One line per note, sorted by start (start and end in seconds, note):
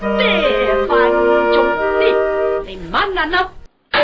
0.00 0.43 G3
0.00 0.45 A#4
0.00 0.42 D#5
0.00 0.88 D#5
0.42 0.87 G#3
0.42 0.65 G#4
0.42 0.86 C5
0.65 0.87 G4
0.87 1.73 A#3
0.87 1.75 F4
0.87 2.64 A#4
0.87 1.75 D5
1.73 2.61 D#3
1.73 2.66 G4
1.73 2.63 D#5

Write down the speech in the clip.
得翻中，嘿，你忙啊喏，